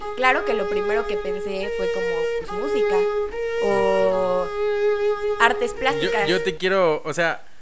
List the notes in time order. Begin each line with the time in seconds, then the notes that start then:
0.00 G#4
1.62 A#4
2.47 G#4
3.32 A#4
4.11 G#4
5.76 A#4